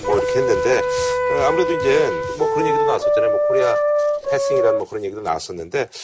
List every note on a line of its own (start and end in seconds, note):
0.02 2.38 B4
2.38 2.98 A4
3.01 4.21 D5
4.23 4.80 C#5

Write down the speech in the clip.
뭐 이렇게 했는데 어, 아무래도 이제 뭐 그런 얘기도 나왔었잖아요. 뭐 코리아 패싱이라는 뭐 그런 얘기도 나왔었는데